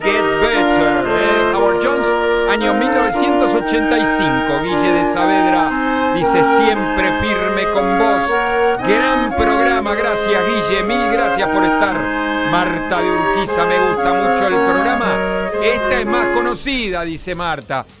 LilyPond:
<<
  \new Staff \with { instrumentName = "flute" } { \time 4/4 \tempo 4 = 116 dis''4 f''4 dis''4 d''4~ | d''4 f''2 g''4~ | g''4 gis''4 g''4 gis''4 | g''4 gis''4 dis''4 f''4 |
fis''4 gis''4 f''4 dis''4~ | dis''4 f''4 g''4 gis''4~ | gis''4 ais''4 gis''4 f''4 | fis''8 f''8 dis''2 cis''4 | }
  \new Staff \with { instrumentName = "oboe" } { \time 4/4 ais'2 c''4 ais'4~ | ais'4. a'8 ais'2~ | ais'2. c''4 | ais'4 c''2 cis''4~ |
cis''4 dis''4 cis''4 c''4~ | c''4 cis''8 c''8 ais'4 c''4~ | c''4 cis''4 c''4 cis''4~ | cis''2 c''4 gis'4 | }
  \new Staff \with { instrumentName = "clarinet" } { \time 4/4 g'4 f'2.~ | f'4 dis'4 f'4 dis'4~ | dis'4 f'4 dis'2 | cis'4 dis'4 gis'2 |
ais'4 dis'4 f'8 fis'8 gis'4~ | gis'2 dis'2~ | dis'4 gis'8 g'8 gis'2 | cis'4 ais'4 gis'8 fis'8 f'4 | }
  \new Staff \with { instrumentName = "bassoon" } { \time 4/4 dis'4 d'4 a4 ais4~ | ais4 c'4 d'4 dis'4~ | dis'4 d'4 dis'4 c'4 | ais4 gis2 cis'4 |
ais4 c'4 cis'4 gis4~ | gis4 cis'4 dis'4 gis4~ | gis4 dis'4 gis4 cis'8 c'8 | ais8 gis8 fis4 gis4 cis4 | }
>>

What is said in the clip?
Get Better. Howard Jones, año 1985. Guille de Saavedra dice siempre firme con vos. Gran programa, gracias Guille, mil gracias por estar. Marta de Urquiza, me gusta mucho el programa. Esta es más conocida, dice Marta.